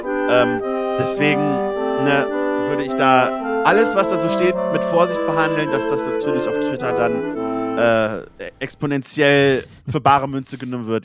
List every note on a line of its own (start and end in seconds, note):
0.00 0.56 B3
0.00 0.59 D4
0.00 3.40 G4
0.00 0.60 G5
0.60 1.16 C4
0.60 1.17 C4
0.60 1.16 D#5
1.16 1.72 G3
1.16 1.73 B3
1.16 2.84 D5
1.74 2.30 A3
1.74 2.26 C4
2.26 2.86 B3
2.26 2.82 D4
2.84 3.66 C4
2.84 3.39 C4
2.84 3.42 E5
3.39 4.23 A3
3.39 3.68 A4
3.39 3.98 F5
3.66 3.94 D4
3.66 3.96 B4
3.94 4.50 E4
3.94 5.07 C5
3.94 4.54 E5
4.25 4.52 G3
4.52 5.07 F#3
4.52 5.09 A3
4.52 5.62 D5
5.07 5.63 G#3
5.07 6.23 E4
5.07 5.63 B4
5.62 6.20 A3
5.62 6.78 A4
5.62 5.90 C5
5.94 6.21 B4
6.20 6.76 D3
6.20 6.47 F4
6.20 6.77 C5
6.47 6.75 D4
6.76 7.34 E3
6.76 7.04 B3
6.76 7.31 G#4
6.76 7.33 B4
7.09 7.21 C4
7.21 7.35 D4
7.31 7.90 A2
7.31 7.91 C4
7.31 7.87 E4
7.31 7.89 A4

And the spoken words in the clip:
Ähm, deswegen ne, würde ich da alles, was da so steht, mit Vorsicht behandeln, dass das natürlich auf Twitter dann äh, exponentiell für bare Münze genommen wird.